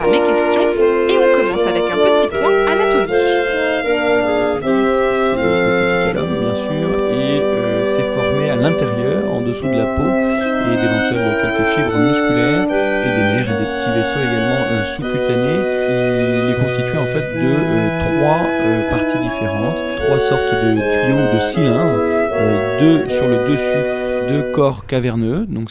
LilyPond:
<<
  \new Staff \with { instrumentName = "violin" } { \time 4/4 \tempo 4 = 78 ais'4 c''4 d''4 e''4 | f''2 e''4 f''4 | d''1~ | d''8 e''4. fis''8 g''4 fis''8~ |
fis''8 g''4 fis''2 dis''8~ | dis''2~ dis''8 gis''4.~ | gis''2 fis''4 gis''8 fis''8 | e''2 dis''2 | }
  \new Staff \with { instrumentName = "clarinet" } { \time 4/4 f'2. ais'4 | c''4 ais'8 gis'8 g'4 a'4 | g'1~ | g'4. c''4 ais'8 a'4~ |
a'8 b'4 cis''2 b'8~ | b'1~ | b'4 cis''2 c''4 | gis'4 cis''4 b'2 | }
  \new Staff \with { instrumentName = "horn" } { \time 4/4 d'4 c'4 ais8 d'8 g'4 | f'8 dis'8 d'4 c'2 | b1~ | b8 c'4 dis'4 e'4 d'8~ |
d'4. cis'2 fis'8~ | fis'2~ fis'8 e'4.~ | e'2 fis'4 dis'4 | e'4 fis'2. | }
  \new Staff \with { instrumentName = "tuba" } { \time 4/4 ais4 a4 ais8 a8 g4 | a4 ais4 c'4 f4 | g1~ | g8 c'2 cis'4 d'8~ |
d'8 g4 ais2 b8~ | b4. b,4 e4 e'8~ | e'8 dis'8 cis'8 b8 a4 gis4 | cis'8 b8 ais4 b2 | }
>>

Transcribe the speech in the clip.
à mes questions. Et on commence avec un petit point anatomie. Alors, le pénis, c'est spécifique à l'homme, bien sûr, et euh, c'est formé à l'intérieur, en dessous de la peau, et d'éventuelles quelques fibres musculaires, et des nerfs et des petits vaisseaux également euh, sous-cutanés. Il est constitué en fait de euh, trois parties différentes, trois sortes de tuyaux ou de cylindres, deux sur le dessus, deux corps caverneux, donc